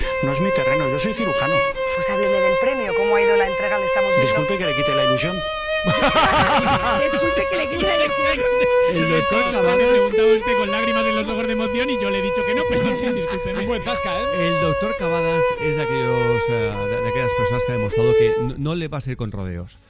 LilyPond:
\new Staff \with { instrumentName = "violin" } { \time 4/4 \tempo 4 = 104 c''2 cis''4 c''4~ | c''4 ais'4 c''2 | d''4 dis''2 cis''4~ | cis''4. d''8 cis''8 b'4 cis''8~ |
cis''8 b'4 a'8 b'8 cis''4 b'8~ | b'1 | cis''2 b'4 ais'4~ | ais'4 b'2 a'4 | }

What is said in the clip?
no es mi terreno. Yo soy cirujano. Pues hábleme del premio, cómo ha ido la entrega, le estamos viendo. Disculpe que le quite la ilusión. Disculpe que le quite la El doctor Ostras, Me preguntaba usted con lágrimas en los ojos de emoción y yo le he dicho que no, pero discúlpeme. Un buen zasca, ¿eh? El doctor Cavadas es de aquellos eh, de, aquellas personas que ha demostrado que no, no le vas a ir con rodeos,